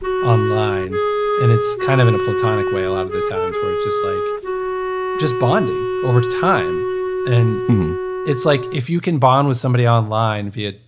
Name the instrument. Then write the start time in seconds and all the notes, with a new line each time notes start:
clarinet
0.01 F#4
0.89 G#4
1.76 F#4
3.08 G#4
3.32 A4
3.51 G#4
4.42 F#4